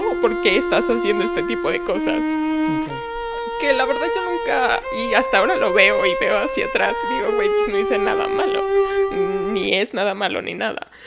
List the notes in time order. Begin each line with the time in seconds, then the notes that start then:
0.00 F4
1.91 D#4
2.88 A#4
4.82 C5
6.75 A#4
7.25 G#4
7.71 G4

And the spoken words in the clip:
¿O ¿Por qué estás haciendo este tipo de cosas? Ok. que la verdad yo nunca, y hasta ahora lo veo y veo hacia atrás y digo, güey, pues no hice nada malo, ni es nada malo ni nada.